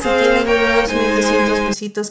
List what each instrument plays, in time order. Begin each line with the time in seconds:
0.00 cello C4, viola G#4, violin C5 F5
0.45 cello A#3, viola A#4, violin C#5 G5
0.87 cello G#3, viola D#4, violin C5 G#5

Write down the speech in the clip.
Si tienen unos 1200 pesitos